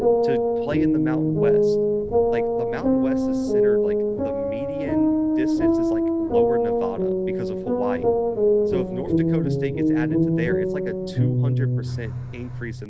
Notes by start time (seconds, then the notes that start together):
0.00 A#3
0.71 D#3
1.34 G#3
2.11 A#3
2.82 C4
3.47 G#3
4.17 C#4
4.87 D#4
5.59 E4
6.29 A#3
6.96 F#3
7.66 B3
8.02 A#3
8.35 G#3
8.70 F#3
9.09 E3
9.42 C#3
9.74 D#3
10.10 E3
10.46 F#3
11.16 B2